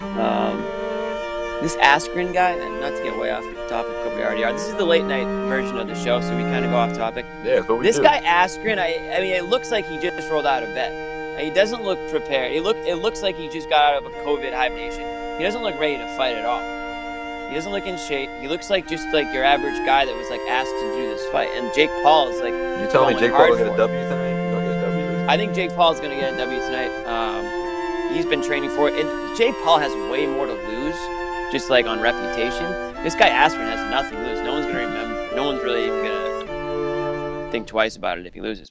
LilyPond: <<
  \new Staff \with { instrumentName = "violin" } { \time 4/4 \tempo 4 = 51 d''2 c''4 d''4 | dis''4 f''4 g''2~ | g''1 | f''1 |
g''8 gis''8 ais''4 a''4 g''4 | f''2 g''4 a''4 | ais''2 a''4 g''4 | a''8 g''8 f''4 e''4 d''4 | }
  \new Staff \with { instrumentName = "violin" } { \time 4/4 ais'2 c''4 ais'4~ | ais'4 gis'4 ais'2~ | ais'1~ | ais'1~ |
ais'4 c''2.~ | c''1 | d''4 c''2 d''4 | e''4 a'8 d''4 cis''8 a'4 | }
  \new Staff \with { instrumentName = "viola" } { \time 4/4 g'4 f'2. | g'4 d'4 dis'2~ | dis'1 | d'1 |
dis'8 f'8 g'4. f'4 e'8 | a'2 g'4 f'4~ | f'4 g'4 f'2 | e'4 f'4 g'4 f'4 | }
  \new Staff \with { instrumentName = "cello" } { \time 4/4 g8 a8 ais4 a4 ais8 gis8 | g4 f4 dis2~ | dis1 | ais1 |
dis'4 e'4 f'4 c'4 | f2 e'4 f'8 e'8 | d'4 e'4 f'4 b4 | cis'4 d'4 a4 d4 | }
>>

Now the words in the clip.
Um, this Askren guy, not to get way off topic, but we already are. This is the late night version of the show, so we kind of go off topic. Yeah, that's what we This do. guy Askren, I, I mean, it looks like he just rolled out of bed. He doesn't look prepared. He look, it looks like he just got out of a COVID hibernation. He doesn't look ready to fight at all. He doesn't look in shape. He looks like just like your average guy that was like asked to do this fight. And Jake Paul is like You telling me Jake Paul gonna get a. W tonight? He's gonna get a W, isn't he? I think Jake Paul is going to get a W tonight. Um, he's been training for it. And Jake Paul has way more to lose, just like on reputation. This guy Askren has nothing to lose. No one's going to remember. No one's really even going to think twice about it if he loses.